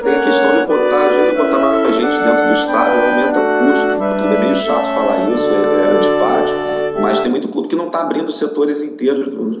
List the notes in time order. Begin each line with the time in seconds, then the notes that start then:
0.00 A#3 C#4 C#5 F#5
0.66 B3 F#4 B4 D5
1.32 C#4 E4 E5
1.68 A4
2.00 D4 F#5
2.66 B3 B4 G5
3.31 A3 F#4 F#5
3.97 G3 B4 E5
4.62 A3 C#4 A4
5.28 D3 F#4 D5
6.93 G4 E5